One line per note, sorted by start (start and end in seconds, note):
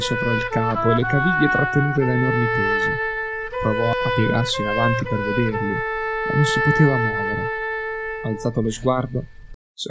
0.00 0.50 B4
0.50 0.74 A4
0.74 0.99 E4
1.01 1.99 F#4
1.99 3.50 A4
3.52 4.52 B4
4.52 5.02 C5
5.04 5.52 B4
5.52 8.54 A4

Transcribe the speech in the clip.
sopra il capo e le caviglie trattenute da enormi pesi. Provò a piegarsi in avanti per vederli, ma non si poteva muovere. Alzato lo sguardo, si